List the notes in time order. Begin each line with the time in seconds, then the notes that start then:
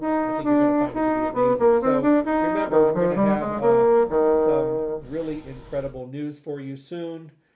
0.00 D#4
0.43 D4
0.94 D#4
1.33 B3
1.59 A#3
1.81 C4
2.01 D4
2.24 D#4
2.70 D#3
2.94 F3
3.15 G3
3.40 G#3
3.61 A#3
4.09 D#3